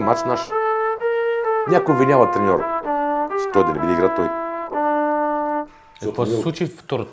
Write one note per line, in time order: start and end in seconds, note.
0.00 0.47 E4
0.50 0.97 A4
1.00 1.44 A#4
1.44 1.67 A4
1.67 1.87 G4
1.87 2.58 F4
2.60 2.83 E4
2.83 3.29 D4
3.29 3.52 G4
3.52 3.76 F4
3.77 4.71 E4
4.73 5.67 D4